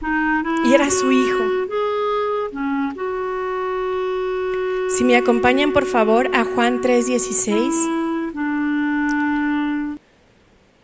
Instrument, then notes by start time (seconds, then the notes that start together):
clarinet
0.02 D#4
0.43 E4
0.85 F#4
1.67 G#4
2.51 C#4
2.95 F#4
7.48 E4
8.33 D4